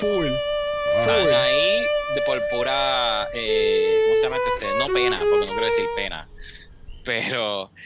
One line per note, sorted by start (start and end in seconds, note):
0.00 3.45 D5
3.45 4.30 A4
4.30 4.59 B4
4.62 4.87 C#5
4.87 5.16 F#4
5.18 5.47 G#4
5.48 6.06 A#4